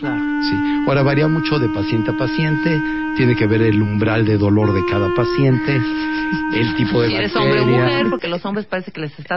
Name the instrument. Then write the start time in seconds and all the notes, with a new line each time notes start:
clarinet
0.00 D4
0.93 D#4
4.59 F4
5.47 D#4
7.30 F4